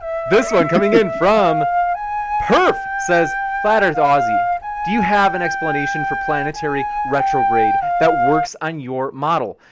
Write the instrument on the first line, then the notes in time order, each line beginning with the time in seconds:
flute
0.00 E5
1.33 F5
1.94 G#5
2.62 G5
3.92 F5
4.61 G#5
5.20 G5
6.53 G#5
7.18 G5
7.81 F5